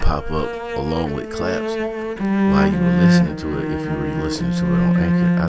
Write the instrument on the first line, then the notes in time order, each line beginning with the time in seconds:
cello
0.00 A#3
1.07 A3
2.19 G3
2.71 F3
3.27 D#3
4.39 F3